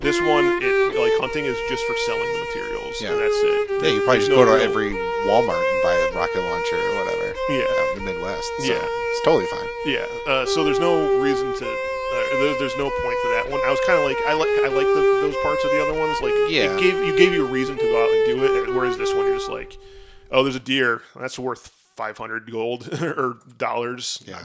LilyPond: \new Staff \with { instrumentName = "violin" } { \time 4/4 \tempo 4 = 98 f'4 g'8 a'8 ais'2~ | ais'4 gis'4 g'2 | ais'4 c''4 ais'2 | c''4 ais'2.~ |
ais'4 g'2 c''4~ | c''4 b'4 c''4 ais'8 gis'8 | g'4 c''4 ais'8 gis'8 g'4~ | g'4 a'4 g'8 fis'8 g'4 | }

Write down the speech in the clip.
This one, it like hunting is just for selling the materials, Yeah. and that's it. Yeah, you probably just no go to real- every Walmart and buy a rocket launcher or whatever. Yeah. Out in the Midwest. So Yeah. It's totally fine. Yeah. Uh, so there's no reason to. Uh, there's, there's no point to that one. I was kind of like I like I like the those parts of the other ones. Like Yeah. it gave you gave you a reason to go out and do it. Whereas this one, you're just like, oh, there's a deer that's worth 500 gold or dollars, Yeah.